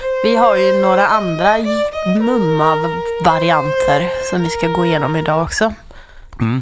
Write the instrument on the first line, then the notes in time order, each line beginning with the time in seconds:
violin
0.00 C5
1.08 D#5
1.64 D5
1.92 D#5
2.19 A#4
3.28 C5
4.37 A#4